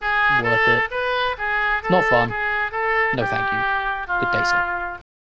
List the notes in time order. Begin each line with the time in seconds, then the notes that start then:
0.01 G#4
0.43 A4
0.90 B4
1.38 G#4
1.82 A4
2.28 G#4
2.71 A4
3.19 G4
4.07 F4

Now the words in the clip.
worth it. It's not fun. No thank you. Good day, sir.